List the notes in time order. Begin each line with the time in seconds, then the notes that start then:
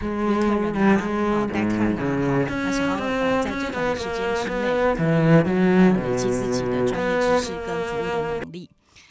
0.01 G#3
0.74 G3
1.00 G#3
1.51 G#2
1.98 C#3
2.49 C#4
2.98 C4
3.48 C#4
3.73 B3
3.97 A#3
4.47 B3
4.98 E3
5.45 F#3
5.95 B2
6.94 B3
7.42 A#3